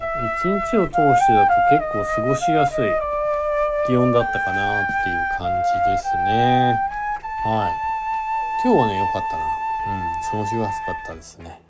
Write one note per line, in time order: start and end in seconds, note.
0.00 0.89 E5
0.92 1.20 F5
1.20 1.49 G5
1.49 1.79 F5
1.79 2.39 D#5
2.40 2.70 F5
2.70 3.00 D#5
3.00 4.19 D5
4.19 5.39 G5
5.41 6.01 F5
6.03 6.88 G5
6.88 7.18 G#5
7.22 11.12 A5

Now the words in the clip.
一日を通してだと結構過ごしやすい気温だったかなっていう感じですね。はい。今日はね良かったな。うん過ごしやすかったですね。